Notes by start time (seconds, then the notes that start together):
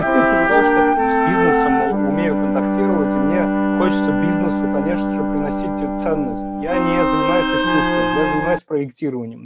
0.00 C4 E4 G4 E5
0.48 A#3 D4 G5
0.94 A3 C4 A4
1.44 F#5
1.89 G3 D4 B4 G5
6.66 C4 D#4 C5
7.63 F3 G#5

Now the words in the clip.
Потому что с бизнесом умею контактировать, и мне хочется бизнесу, конечно же, приносить ценность. Я не занимаюсь искусством, я занимаюсь проектированием.